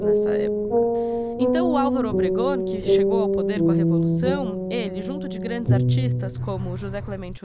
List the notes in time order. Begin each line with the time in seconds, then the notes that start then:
0.00 G#3
0.70 A#3
1.38 B3
2.10 F#3
2.86 G3
3.56 E3
4.23 F#3
5.67 B2